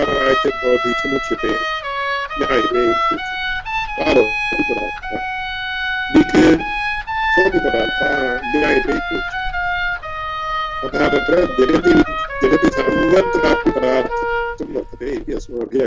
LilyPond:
\new Staff \with { instrumentName = "oboe" } { \time 4/4 \tempo 4 = 132 dis''4 e''2 dis''4 | cis''4 dis''4 e''4 fis''4 | a''8 gis''2~ gis''8 fis''4~ | fis''2~ fis''8 gis''4 a''8~ |
a''8 fis''2 gis''4 f''8~ | f''8 fis''8 f''4 dis''2 | f''4 dis''4 f''8 dis''8 cis''4 | c''4 ais'4 a'4 ais'4 | }